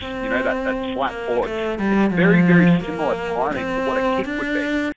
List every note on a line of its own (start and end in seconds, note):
0.01 1.07 C4
1.07 1.43 A#3
1.45 1.78 A3
1.78 2.10 G3
2.10 2.80 F3
2.80 3.51 A#3
3.55 4.24 C4
4.24 4.92 D4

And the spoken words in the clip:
you know, that that flat forward. It's very very similar timing to what a kick would be.